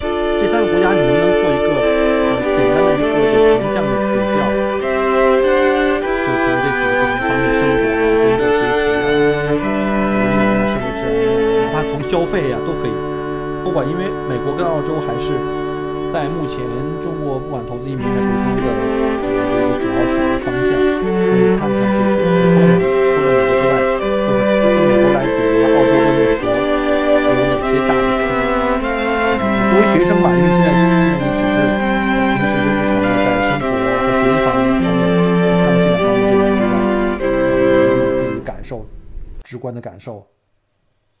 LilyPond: <<
  \new Staff \with { instrumentName = "violin" } { \time 4/4 \tempo 4 = 50 d''1 | e''8 fis''8 g''2 fis''4 | e''4. d''2~ d''8~ | d''1~ |
d''2. e''4 | d''4 c''4 d''4 e''4 | f''8 e''8 a''4 g''4. f''8 | e''4 d''2 c''4 | }
  \new Staff \with { instrumentName = "violin" } { \time 4/4 a'2 g'8 a'8 b'4 | c''4 b'4 a'2 | b'4 a'4 fis'2~ | fis'2. g'4~ |
g'4 fis'4 b'4 c''4 | b'4 a'4 g'2 | c''2. b'4 | g'4 a'4 g'8 f'8 e'4 | }
  \new Staff \with { instrumentName = "viola" } { \time 4/4 f'4. e'8 d'4 g'4~ | g'2 e'4 d'4~ | d'4 cis'4 a2~ | a2. b8 c'8 |
d'8 e'8 fis'8 a'8 g'2~ | g'8 f'8 e'4 d'4 c'4~ | c'4 f'8 e'8 d'8 c'8 d'4 | c'2 b4 g4 | }
  \new Staff \with { instrumentName = "cello" } { \time 4/4 d'4. c'8 b8 a8 g4 | c'8 d'8 e'8 b8 c'8 a8 d'8 d8 | g4 a4 d2~ | d2. g8 a8 |
b8 c'8 d'8 fis8 g8 f8 c'4 | g4 a4 b4 c'8 b8 | a8 g8 f4 g2 | c'4 f4 g4 c4 | }
>>